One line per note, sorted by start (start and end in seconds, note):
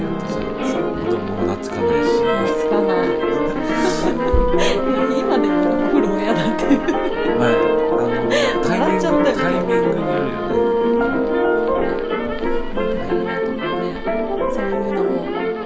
0.00 1.78 G#3
1.78 2.37 A#3
2.37 3.56 D#3
3.56 4.14 D#4
4.14 4.74 B3
4.75 5.34 C4
5.34 5.93 D4
5.93 7.12 D#4
7.13 8.73 D#3
8.73 9.02 D#4
9.07 9.35 D4
9.35 9.65 C4
9.65 9.95 A#3
9.95 10.51 G#3
10.51 11.10 A#3
11.12 12.31 D#3